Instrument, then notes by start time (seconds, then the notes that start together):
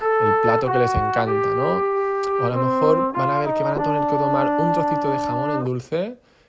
trombone
0.00 A4
0.65 F#4
1.26 G4
2.53 C4
3.14 F4
3.44 D#4
3.78 D4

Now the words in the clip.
el plato que les encanta, ¿no? O a lo mejor van a ver que van a tener que tomar un trocito de jamón en dulce,